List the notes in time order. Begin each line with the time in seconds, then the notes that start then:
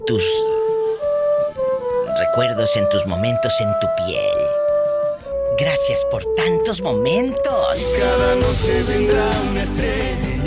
0.00 A4
0.99 D5
1.55 C5
1.80 B4
2.06 E5
2.56 D5
3.10 E5
4.13 D5
5.22 C#5
6.22 A4
6.78 B4
7.28 C#5
7.78 B4
8.59 A4
8.84 G#4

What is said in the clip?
tus recuerdos, en tus momentos, en tu piel. Gracias por tantos momentos. Cada noche vendrá una estrella